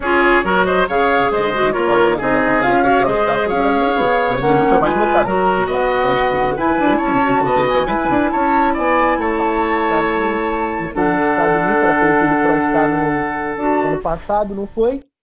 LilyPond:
<<
  \new Staff \with { instrumentName = "flute" } { \time 4/4 \tempo 4 = 137 cis''4. dis''8 f''4 dis''4 | cis''4 dis''4 f''4 dis''4 | f''2 fis''4 gis''4 | ais''4 fis''2 gis''4 |
a''4. gis''4. a''4 | gis''4 a''2.~ | a''4 fis''2.~ | fis''2. a''4 | }
  \new Staff \with { instrumentName = "oboe" } { \time 4/4 gis'4 ais'8 c''8 cis''4 c''4 | ais'4 gis'4. cis''8 c''4 | cis''2. b'4 | ais'4 dis''2 b'4 |
cis''4 dis''4 b'4 cis''4 | d''4 cis''2.~ | cis''4 a'2.~ | a'1 | }
  \new Staff \with { instrumentName = "clarinet" } { \time 4/4 f'4 fis'4 gis'4. fis'8 | f'4 dis'4 f'8 fis'8 gis'4~ | gis'2 cis'4 f'4 | fis'2. e'4~ |
e'8 fis'4. e'2~ | e'1~ | e'4 d'2.~ | d'2. fis'4 | }
  \new Staff \with { instrumentName = "bassoon" } { \time 4/4 cis'4 fis4 cis4 gis4 | ais4 c'4 cis'4 gis4 | cis'4 b4 ais4 gis4 | fis4 b2 e'8 d'8 |
cis'4 b4 e'8 d'8 cis'4 | b4 a2.~ | a4 d2.~ | d2. d'4 | }
>>